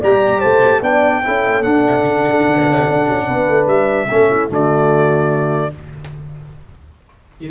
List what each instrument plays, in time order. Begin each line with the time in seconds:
0.00 tuba G3, trombone G4, horn D5, trumpet A#5
0.39 tuba A3, horn C5, trumpet A5
0.81 tuba B3, trombone D4, horn D5, trumpet G5
1.24 tuba C#4, trombone E4, horn A4
1.63 trombone D4, tuba D4, trumpet F#5
2.46 tuba D3
2.89 tuba D4
3.08 tuba C#4
3.26 tuba B3, horn B4
3.48 tuba A3
3.67 tuba G3, trumpet E5
4.10 tuba A3, trombone C#4, horn A4
4.30 horn E4
4.49 tuba D3, trombone A3, horn F#4, trumpet D5